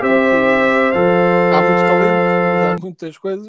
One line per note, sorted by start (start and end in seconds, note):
0.00 0.94 C4
0.00 0.92 G4
0.00 2.78 C5
0.00 0.91 E5
0.91 2.78 F3
0.91 2.78 A4
0.91 2.76 F5